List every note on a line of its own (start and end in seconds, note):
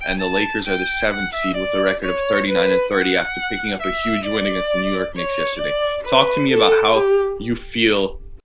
0.00 0.17 G5
0.17 0.62 A5
0.65 1.09 G5
1.10 1.32 F#5
1.32 1.53 E5
1.53 1.98 D5
2.02 2.47 C#5
2.47 2.91 B4
2.91 3.79 F#5
3.79 4.23 E5
4.23 5.12 D5
5.15 5.56 C#5
5.56 6.01 D5
6.05 6.48 B4
6.48 6.92 A4
6.93 7.37 G4